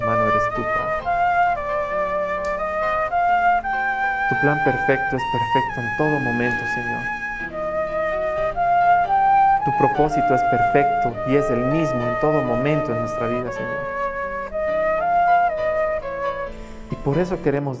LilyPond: \new Staff \with { instrumentName = "flute" } { \time 4/4 \tempo 4 = 116 d''4 dis''4 f''4 d''4~ | d''4 dis''4 f''4 g''4~ | g''2 ais''4 gis''4~ | gis''2~ gis''8 dis''4.~ |
dis''8 f''4 g''4 gis''8. fis''16 f''8~ | f''4. dis''2~ dis''8~ | dis''2 cis''2 | dis''4 f''4 dis''4 cis''4 | }